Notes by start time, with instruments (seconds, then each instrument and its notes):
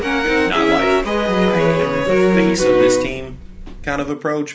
0.00 cello A#3, viola C#4, violin A#4 F#5
0.24 cello C4, viola D#4
0.52 cello C#4, viola E4, violin G#4 E5
0.77 viola F#4, violin A#4
1.04 cello G#3, viola G#4, violin B4 D#5
1.28 cello F#3
1.54 cello E3, violin C#5
1.82 cello C#3
2.06 cello F#3, viola F#4, violin A#4
2.33 viola E4
2.57 cello B2, viola D#4, violin F#4 B4